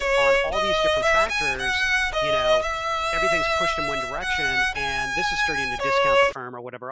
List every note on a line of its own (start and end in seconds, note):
0.00 0.51 C#5
0.52 1.02 D#5
1.02 1.28 E5
1.29 1.55 G#5
1.59 2.11 F#5
2.12 2.62 D#5
2.62 4.20 E5
4.21 4.74 F#5
4.74 5.79 G#5
5.79 6.31 C#5